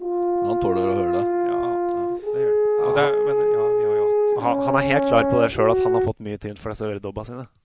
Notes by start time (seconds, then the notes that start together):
0.00 F4
2.22 G#4
4.39 C#4
5.55 F#4